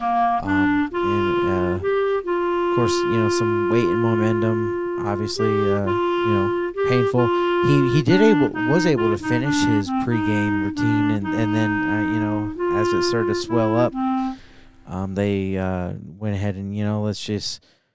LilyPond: \new Staff \with { instrumentName = "clarinet" } { \time 4/4 \tempo 4 = 134 ais4 d'4 f'2 | g'4 f'2.~ | f'1 | g'4 f'2 g'4 |
f'2 d'4 dis'4 | f'8 dis'8 d'4 c'8 dis'4. | d'4 dis'2. | f'2 e'4 c'4 | }